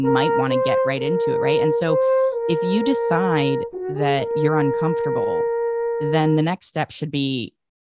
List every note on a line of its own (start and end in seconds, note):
0.03 0.47 A#4
0.47 0.94 C5
0.96 1.86 A#4
1.86 2.32 C5
2.32 3.71 A#4
3.73 3.95 F#4
3.95 4.18 G#4
4.18 6.50 A#4